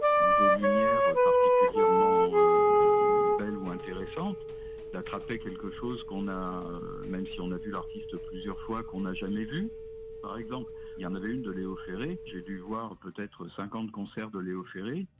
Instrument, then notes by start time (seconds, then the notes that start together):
saxophone
0.00 D5
0.60 C#5
1.13 B4
1.73 A4
2.28 G#4
3.40 A4